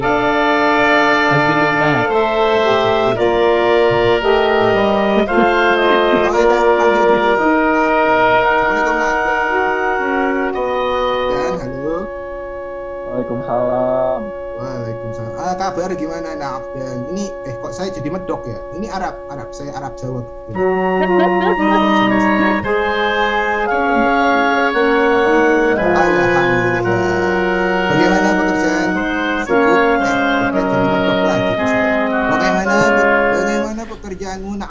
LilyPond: <<
  \new Staff \with { instrumentName = "clarinet" } { \time 4/4 \tempo 4 = 57 f''2 e''4 d''4 | dis''4 f''8 dis''8 d''4 dis''4 | fis''2 gis''2~ | gis''1~ |
gis''2.~ gis''8 ais''8~ | ais''4. gis''4 f''4 fis''8~ | fis''8 gis''4 fis''2~ fis''8 | f''4 dis''2 cis''4 | }
  \new Staff \with { instrumentName = "oboe" } { \time 4/4 d''2 c''4 ais'4~ | ais'4 c''4 ais'2~ | ais'2 dis''4 cis''4~ | cis''1~ |
cis''1~ | cis''8 dis''8 cis''8 c''4 cis''4.~ | cis''8 b'4 ais'2 c''8 | cis''8 c''8 ais'4 gis'8 fis'8 f'4 | }
  \new Staff \with { instrumentName = "saxophone" } { \time 4/4 a'2~ a'8 g'8 f'4 | g'4 f'2 dis'4~ | dis'4 fis'2 f'4~ | f'1~ |
f'2.~ f'8 fis'8 | f'8 dis'4 gis'2 cis'8 | dis'8 f'2 dis'4. | cis'2 c'4 gis4 | }
  \new Staff \with { instrumentName = "bassoon" } { \time 4/4 d'2 a4 ais4 | a8 g8 a4 ais4 dis'4~ | dis'4. cis'8 b4 cis'4~ | cis'1~ |
cis'2.~ cis'8 fis8~ | fis8 g4 gis4 cis'4 ais8~ | ais8 f4 fis2 gis8 | ais8 gis8 fis4 gis4 cis4 | }
>>